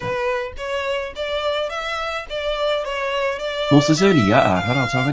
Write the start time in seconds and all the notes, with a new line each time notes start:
0.00 B4
0.57 C#5
1.15 D5
1.69 E5
2.29 D5
2.84 C#5
3.39 D5
3.96 E5
4.55 F5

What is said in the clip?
dem. Moses og Elia er her altså av